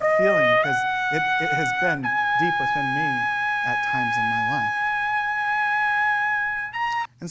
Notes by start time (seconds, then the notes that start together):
0.00 D#5
0.63 F#5
2.02 G#5
6.73 A#5